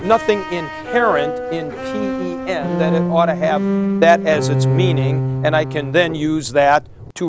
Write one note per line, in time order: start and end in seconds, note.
0.00 0.85 D#4
0.85 1.72 B3
1.75 2.61 C4
2.61 3.46 F3
3.46 4.33 G3
4.34 6.08 C3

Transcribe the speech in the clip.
nothing inherent in pen that it ought to have that as its meaning, and I can then use that to